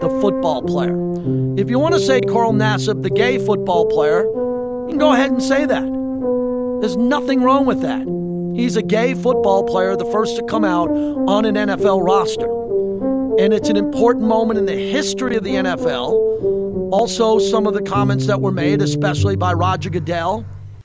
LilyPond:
\new Staff \with { instrumentName = "tuba" } { \time 4/4 \tempo 4 = 97 c'4 f4 c4 g4 | c4 g4 a4 b4 | c'2 b2 | c'4 f2 ais4~ |
ais4 dis'8 d'8 c'4 g8 a8 | ais8 g8 c'8 a8 d'8 c'8 b8 g8~ | g4 c'8 b8 a8 g8 fis4 | g4 c4 d4 g,4 | }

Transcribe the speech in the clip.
the football player. If you want to say Carl Nassib, the gay football player, you can go ahead and say that. There's nothing wrong with that. He's a gay football player, the first to come out on an NFL roster. And it's an important moment in the history of the NFL. Also, some of the comments that were made, especially by Roger Goodell